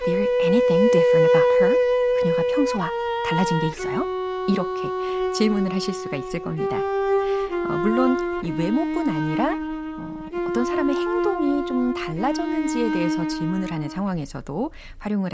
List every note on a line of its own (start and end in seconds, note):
0.00 2.78 B4
2.78 3.72 A#4
3.78 6.56 F#4
6.56 7.50 G4
7.50 8.43 F4
8.45 10.31 D#4
10.31 12.14 F4
12.14 14.02 D#4